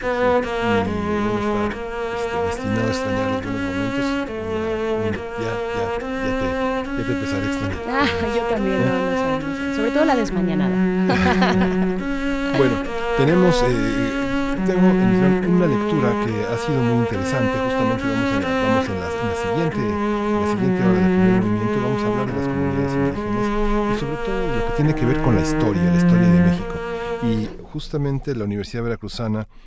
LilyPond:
\new Staff \with { instrumentName = "cello" } { \time 4/4 \tempo 4 = 70 b8 ais8 gis4 ais4 c'4 | cis'4 a4 ais4 c'4 | cis'4 ais4 c'4 cis'4 | fis2 cis'4 ais8 b8 |
cis'4 fis4 gis4 ais4 | c'4 cis'8 c'8 ais4 gis4 | fis4 gis4 cis4 gis4 | ais4 dis4 f4 ais4 | }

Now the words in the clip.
Sí, y uno está este, destinado a extrañar los buenos momentos, una, un, ya, ya, ya te, ya te empezaré a extrañar. Ah, digamos. yo también, no, no saben, no saben. Sobre todo la desmañanada. Bueno, tenemos, eh, tengo en edición una lectura que ha sido muy interesante. Justamente vamos a, vamos en la, en la siguiente, en la siguiente hora de primer movimiento vamos a hablar de las comunidades indígenas y sobre todo de lo que tiene que ver con la historia, la historia de México. Y justamente la Universidad Veracruzana